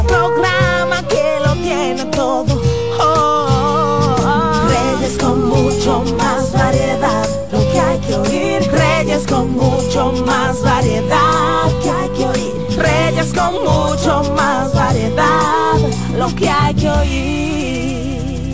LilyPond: \new Staff \with { instrumentName = "horn" } { \time 4/4 \tempo 4 = 120 ais'4 c''4 cis''4 f'4 | dis'4 ais'2.~ | ais'2 gis'2 | ais'8 c''8 cis''2 c''4 |
cis''2 b'8 ais'8 b'4~ | b'1~ | b'2. cis''4~ | cis''2 b'4 a'4 | }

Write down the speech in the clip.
El programa que lo tiene todo. Oh, oh, oh. Reyes con mucho más variedad. Lo que hay que oír. Reyes con mucho más variedad. Lo que hay que oír. Reyes con mucho más variedad. Lo que hay que oír.